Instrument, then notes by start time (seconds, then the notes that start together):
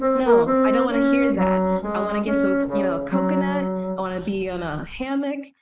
bassoon
0.00 C4
0.25 A#3
0.45 C4
0.88 C#4
1.37 F#3
1.82 G#3
2.24 C#4
2.66 C#3
3.10 F#3